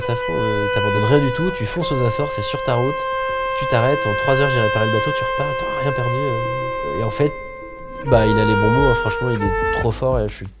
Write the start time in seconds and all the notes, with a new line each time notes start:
0.00 B4
1.80 C5
8.05 A#4
9.39 A4